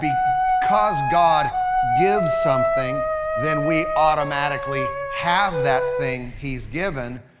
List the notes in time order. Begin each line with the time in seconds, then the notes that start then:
0.00 F#5
0.83 G#5
1.51 F#5
2.15 E5
2.82 D#5
4.18 C#5
5.51 B4